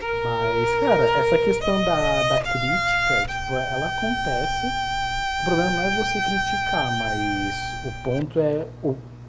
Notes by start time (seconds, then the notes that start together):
0.00 A#4
1.60 D#5
2.45 F5
3.28 G5